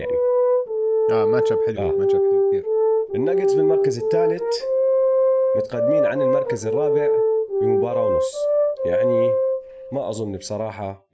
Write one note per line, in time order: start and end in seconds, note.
0.00 0.66 B4
0.66 1.76 A4
1.76 2.63 G4
2.63 3.07 A4
3.09 3.96 G4
3.97 4.37 A4
4.37 4.59 A#4
4.60 5.69 C5
5.72 6.14 D5
6.14 6.45 C5
6.45 6.56 A#4
6.61 7.49 A4
7.49 7.88 G4
7.88 8.32 C5
8.33 8.77 D5
8.77 9.64 C5